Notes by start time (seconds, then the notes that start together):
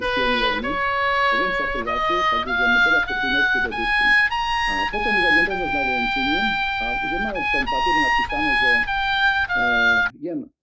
0.00 B4
0.62 C#5
1.86 D#5
2.46 F5
3.06 F#5
3.71 G#5
4.30 A#5
4.92 G#5
5.49 G5
7.34 G#5
7.66 A#5
8.29 G#5
8.86 G5
9.48 F5